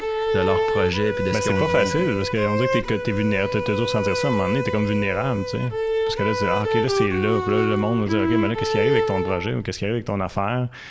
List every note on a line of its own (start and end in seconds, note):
0.00 0.92 A4
0.92 2.35 B4
2.35 2.83 C5
2.84 5.69 B4
5.69 6.16 A4
6.16 6.63 B4
6.63 6.87 A4
6.87 7.10 G4
7.10 8.05 F#4
8.07 8.53 E4
8.53 9.49 A4